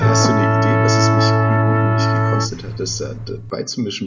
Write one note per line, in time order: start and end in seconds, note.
0.00 2.50 A2
0.00 2.50 C#4
0.00 2.50 E4
0.00 2.50 A4